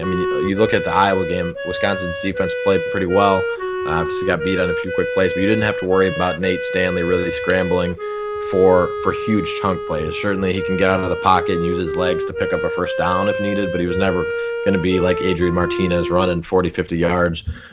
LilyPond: \new Staff \with { instrumentName = "clarinet" } { \time 4/4 \tempo 4 = 117 fis'4 b'2 cis''4~ | cis''8 b'4. ais'4 fis'4~ | fis'8 ais'4 b'2 cis''8~ | cis''8 b'2. gis'8~ |
gis'1~ | gis'8 ais'4. gis'4 g'4 | ais'4 c''2 ais'4~ | ais'4 a'4 f'2 | }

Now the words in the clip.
I mean, you, look at the Iowa game, Wisconsin's defense played pretty well. Uh, obviously, got beat on a few quick plays, but you didn't have to worry about Nate Stanley really scrambling for for huge chunk plays. Certainly, he can get out of the pocket and use his legs to pick up a first down if needed, but he was never going to be like Adrian Martinez running 40, 50 yards